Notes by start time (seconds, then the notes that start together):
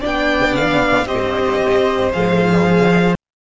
0.00 B3 D4 D5 G5
0.55 F5
1.06 C4 G4 C5 D#5
2.12 F3 G#4 F5